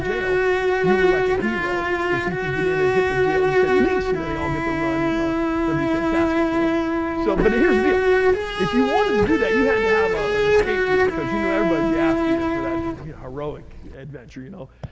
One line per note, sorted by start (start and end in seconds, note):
0.00 1.38 F#4
1.41 2.31 F4
2.31 4.14 F#4
4.14 7.37 E4
7.41 8.33 F#4
8.33 9.26 G#4
9.26 10.16 A4
10.16 10.62 G#4
10.62 11.08 F#4
11.09 12.93 E4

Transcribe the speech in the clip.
jail, you were like a hero if you could get in and hit the jail, you say release, and then they all get to run, you know, that'd be fantastic, you know. So, but here's the deal. If you wanted to do that, you had to have a, an escape route because you knew everybody would be after you for that you know, heroic adventure, you know.